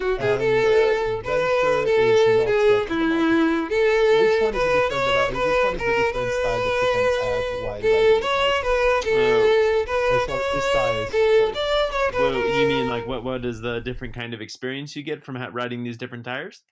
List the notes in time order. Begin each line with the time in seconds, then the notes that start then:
0.00 F#4
0.21 G#4
0.39 A4
1.24 B4
1.85 A4
2.45 G#4
2.89 E4
3.69 A4
4.52 B4
4.90 C#5
5.33 B4
5.79 A#4
6.12 B4
7.82 A4
8.21 C#5
8.62 B4
9.04 A4
9.86 B4
10.28 C#5
11.11 A4
11.54 D5
11.91 C#5
12.12 B4
12.32 A#4